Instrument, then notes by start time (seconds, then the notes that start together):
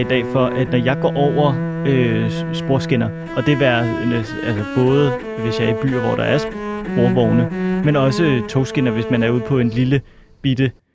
cello
0.00 B2
0.66 E3
3.26 E4
4.25 D#4
4.59 C#4
4.86 B3
5.22 A3
5.91 B3
6.19 A3
6.52 G#3
6.87 F#3
7.20 E3
7.50 F#3
7.85 G#3
8.49 A3